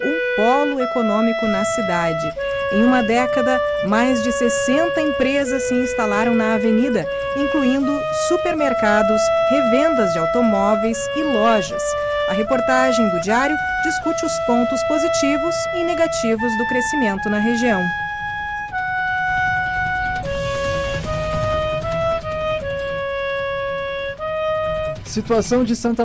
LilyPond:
\new Staff \with { instrumentName = "clarinet" } { \time 4/4 \tempo 4 = 77 b'4 e''2 cis''4 | d''4 cis''2 b'4~ | b'4 cis''4 dis''4 e''4~ | e''2 cis''4 d''4 |
e''4 fis''4 e''2~ | e''4 a''4 gis''2 | fis''2 cis''4 dis''4 | e''8 dis''8 cis''2 dis''4 | }